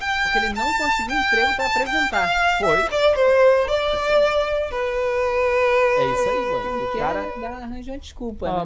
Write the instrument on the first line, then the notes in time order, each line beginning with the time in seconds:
violin
0.00 G5
0.55 A5
1.09 G5
1.59 A5
1.85 G5
2.12 F5
2.62 E5
2.91 D5
3.15 C5
3.68 D5
4.71 B4